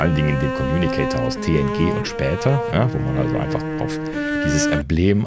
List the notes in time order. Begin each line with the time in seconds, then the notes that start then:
0.00 C4
1.35 G#3
2.06 A#3
2.75 D#3
4.13 D4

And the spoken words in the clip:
allen Dingen in dem Communicator aus TNG und später, ja, wo man also einfach auf dieses Emblem